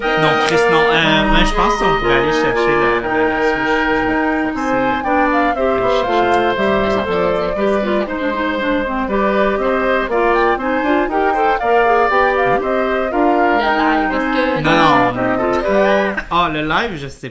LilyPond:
<<
  \new Staff \with { instrumentName = "flute" } { \time 4/4 \tempo 4 = 119 g''4 f''4 ais''4 b''8 ais''8 | gis''2 g''2~ | g''4 gis''4 g''8 f''8 e''4 | f''4 e''4 d''2 |
c''2 d''4 dis''4 | f''8 g''8 gis''4 g''4 f''4 | g''8 f''8 dis''4 f''4 g''4 | gis''4 g''8 f''8 dis''4 d''4 | }
  \new Staff \with { instrumentName = "oboe" } { \time 4/4 dis''4 d''4 dis''2~ | dis''4 d''4 ais'2~ | ais'4 c''4 d''4 c''4~ | c''2. b'4 |
c''2 b'4 c''4 | d''4 c''4 ais'8 c''8 d''4~ | d''4 c''4 ais'2 | c''4 d''4 g'8 a'8 b'4 | }
  \new Staff \with { instrumentName = "clarinet" } { \time 4/4 ais'2 dis'4 gis'8 g'8 | f'8 dis'8 f'4 dis'2~ | dis'2 d'4 g'4 | f'4 g'4 a'4 g'8 f'8 |
dis'16 d'16 dis'8 d'8 c'8 g'2 | f'4 dis'8 f'8 g'8 a'8 ais'8 gis'8 | g'2 f'4 dis'4~ | dis'4 d'4 dis'8 f'8 g'4 | }
  \new Staff \with { instrumentName = "bassoon" } { \time 4/4 dis'4 ais4 g4 gis4 | ais2 dis2 | dis'4 c'4 b4 c'8 b8 | a4 g4 f4 g4 |
gis2 g4 c'4 | ais4 c'8 d'8 dis'4 ais4 | b4 c'4 d'4 dis'4 | c'4 b4 c'4 g4 | }
>>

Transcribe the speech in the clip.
vivre Non, Chris, non. Euh, ben, je pense qu'on pourrait aller chercher la, la, la souche. Je vais te forcer à aller chercher dans ton frigo. Là, je suis en train de me dire, est-ce que je la mets en... Je la partage? Après ça, je... Hein? Le live, est-ce que. Non, gens- non. Ah, le live, je sais